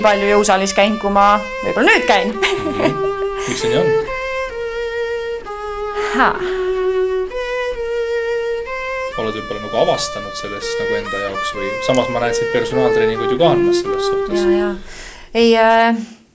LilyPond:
\new Staff \with { instrumentName = "viola" } { \time 4/4 \tempo 4 = 130 c''4 d''4. c''4. | b'4 g'2~ g'8. a'16~ | a'8. c''4 ais'2 gis'16~ | gis'4.~ gis'16 fis'2 b'16~ |
b'8. ais'2 c''4 d''16~ | d''2. ais'4 | dis''8 d''8 c''4. ais'4 a'8~ | a'8 g'8 f'4 g'4 f'4 | }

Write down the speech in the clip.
palju jõusaalis käinud, kui ma võib-olla nüüd käin mm. -hmm. miks see nii on? Oled võib-olla nagu avastanud sellest nagu enda jaoks või samas ma näen sind personaaltreeninguid ju ka andmas selles suhtes. ja, ja ei äh,,